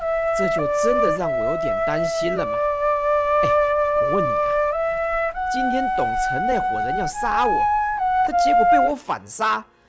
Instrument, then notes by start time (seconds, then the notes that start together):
flute
0.00 E5
0.58 D5
1.20 E5
2.37 D5
4.72 E5
5.33 F#5
7.13 G#5
7.98 F#5
8.30 F5